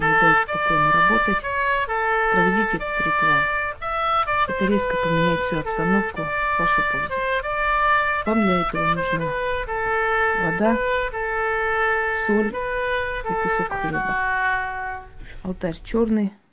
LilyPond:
\new Staff \with { instrumentName = "oboe" } { \time 4/4 \tempo 4 = 127 a'4 d''2 cis''4 | a'2 d''2 | e''4 d''8 c''8 b'2 | a'4 d''2 c''8. d''16~ |
d''4. e''4 d''8 c''8 b'8~ | b'8 a'2 b'4 a'8~ | a'2~ a'8 b'4. | a'4 g'8 fis'2~ fis'8 | }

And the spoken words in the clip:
не дают спокойно работать, проведите этот ритуал. Это резко поменяет всю обстановку в вашу пользу. Вам для этого нужна вода, соль и кусок хлеба. Алтарь черный,